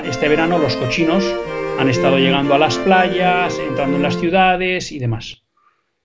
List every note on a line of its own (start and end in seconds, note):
0.00 0.96 A3
0.00 0.95 C4
0.00 0.98 C5
0.00 0.50 F5
0.50 0.98 D#5
0.95 1.44 A#3
0.95 1.43 F4
0.95 1.93 A#4
0.95 1.44 D5
1.44 1.93 D#3
1.44 1.92 G4
1.44 2.40 C5
1.92 2.40 F3
1.92 2.16 F4
1.92 2.17 A4
2.16 2.40 D#4
2.16 2.41 G4
2.40 2.63 A#3
2.40 2.64 D4
2.40 2.87 F4
2.40 3.37 D5
2.64 2.87 A3
2.64 2.88 C4
2.87 3.11 G3
2.87 3.83 A#3
2.87 3.83 G4
3.13 3.34 F3
3.34 3.82 D#3
3.34 4.32 C5
3.84 4.32 F3
3.84 4.32 A3
3.84 4.34 F4